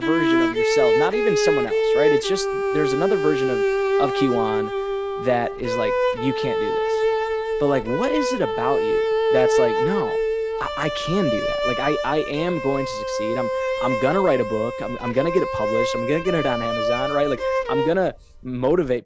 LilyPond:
\new Staff \with { instrumentName = "violin" } { \time 4/4 \tempo 4 = 107 e'4 a'4 gis'4 a'4 | g'1~ | g'2 b'4 a'4~ | a'2 b'4 a'4~ |
a'2. d''4~ | d''2 c''2~ | c''2~ c''8. b'16 c''4~ | c''4 d''2 c''8 ais'8 | }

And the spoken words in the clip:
version of yourself, not even someone else, right? It's just there's another version of of Kijuan that is like, you can't do this. But like, what is it about you that's like, no, I, I can do that. Like I I am going to succeed. I'm I'm gonna write a book. I'm I'm gonna get it published. I'm gonna get it on Amazon, right? Like I'm gonna motivate